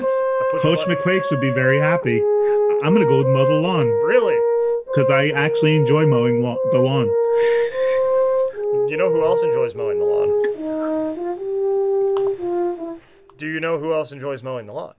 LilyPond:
\new Staff \with { instrumentName = "horn" } { \time 4/4 \tempo 4 = 148 c''2 cis''2 | c''4 gis'2 ais'4 | c''4 ais'2. | c''4 ais'2. |
c''4 ais'2 c''4~ | c''4 gis'4 ais'2 | gis'2 dis'4. f'8 | g'2~ g'8 f'4 e'8 | }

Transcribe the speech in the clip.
with? I push a Coach. McQuakes would be very happy. I'm going to go with mow the lawn Really? because I actually enjoy mowing the lawn. You know who else enjoys mowing the lawn? Do you know who else enjoys mowing the lawn?